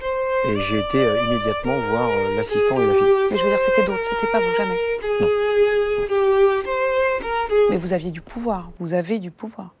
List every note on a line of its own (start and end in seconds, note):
0.00 0.55 C5
0.55 1.63 D5
1.63 2.47 A#4
2.49 2.76 G#4
2.76 3.31 G4
3.34 3.88 C5
3.88 4.99 A#4
5.02 6.08 G#4
6.08 6.64 G4
6.65 7.20 C5
7.22 7.49 A#4
7.49 7.77 G#4